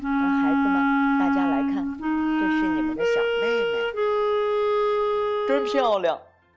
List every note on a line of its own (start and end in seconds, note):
0.00 1.97 C#4
1.99 2.96 D#4
2.96 3.93 A#4
3.93 5.90 G#4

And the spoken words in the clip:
嗯，孩子们，大家来看，这是你们的小妹妹，真漂亮，